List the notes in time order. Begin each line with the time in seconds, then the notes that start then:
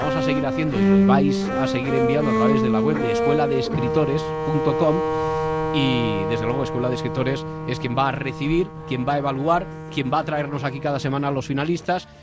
0.00 C4
0.72 G3
1.47 C4
1.87 A#3
2.21 A3
2.98 A#3
3.73 D#3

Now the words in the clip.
vamos a seguir haciendo y lo vais a seguir enviando a través de la web de escuela de escritores.com y desde luego Escuela de Escritores es quien va a recibir, quien va a evaluar, quien va a traernos aquí cada semana a los finalistas.